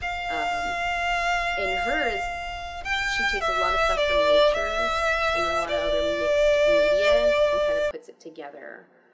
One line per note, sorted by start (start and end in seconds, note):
0.01 2.84 F5
2.84 3.40 G5
3.40 3.97 E5
3.97 4.54 D5
4.54 5.67 E5
5.68 7.91 D5